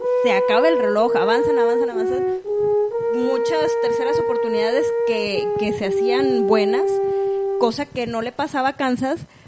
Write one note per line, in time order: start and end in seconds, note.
0.00 0.97 B4
0.99 1.92 A#4
1.92 2.40 F#4
2.44 2.91 G#4
2.91 5.31 A#4
5.31 5.79 G#4
5.80 7.74 G4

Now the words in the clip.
se acaba el reloj, avanzan, avanzan, avanzan, muchas terceras oportunidades que, que se hacían buenas, cosa que no le pasaba a Kansas,